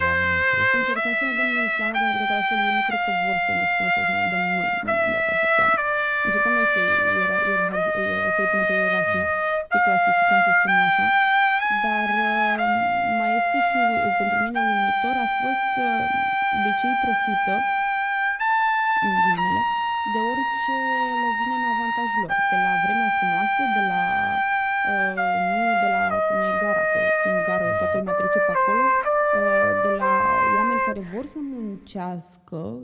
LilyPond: \new Staff \with { instrumentName = "trumpet" } { \time 4/4 \tempo 4 = 62 c''4 e''4 g''4 f''4~ | f''4 e''4 d''2 | dis''2 f''4 g''4 | gis''4 f''2 g''4~ |
g''2. a''4 | ais''2. g''4~ | g''2 f''4 dis''4~ | dis''4 d''8 c''8 d''4 c''4 | }